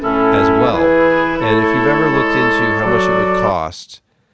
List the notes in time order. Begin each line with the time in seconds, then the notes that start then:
0.00 A2 C#4 E4 A4
0.70 E3 E4 G#4 B4
1.39 A3 A4 C#5
2.11 G#3
2.81 F#3 F#4 D5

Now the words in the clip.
as well. And if you've ever looked into how much it would cost